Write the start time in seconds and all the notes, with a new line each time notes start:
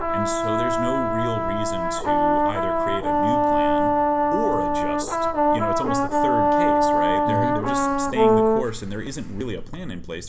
0.00 E4
2.05 D4
2.54 E4
3.03 D4
5.11 E4
5.34 D4
5.58 E4
5.86 C#4
6.10 D4
7.64 C#4
8.13 A3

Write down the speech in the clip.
And so there's no real reason to either create a new plan or adjust you know it's almost a third case right? They're mm-hmm. they're just staying the course and there isn't really a plan in place.